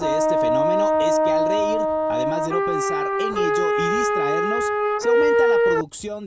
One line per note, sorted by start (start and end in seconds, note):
0.00 2.50 D#4
2.50 3.33 G4
3.34 5.01 G#4
5.02 5.81 A#4